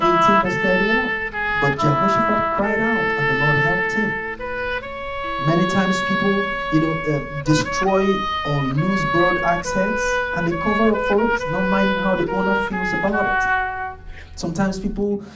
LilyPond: \new Staff \with { instrumentName = "oboe" } { \time 4/4 \tempo 4 = 137 e'4 a'2 gis'4 | e'2 a'2~ | a'2 b'4 cis''4~ | cis''1~ |
cis''4 b'8 cis''8 dis''2 | cis''2 b'2 | cis''4 b'8 ais'8 b'2 | ais'4 gis'4 fis'2 | }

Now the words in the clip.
18, verse 31. But Jehoshaphat cried out, and the Lord helped him. Many times people, you know, uh, destroy or lose borrowed heads and they cover up for it, not minding how the owner feels about it. Sometimes people,